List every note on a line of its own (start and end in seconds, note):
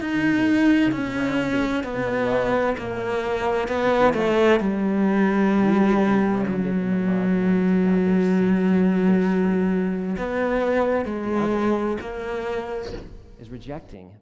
0.00 0.91 D#4
0.91 1.83 C#4
1.83 2.76 B3
2.77 3.68 A#3
3.68 4.13 B3
4.13 4.59 A3
4.60 6.44 G3
6.47 10.16 F#3
10.17 11.05 B3
11.05 11.97 G#3
12.00 12.93 A#3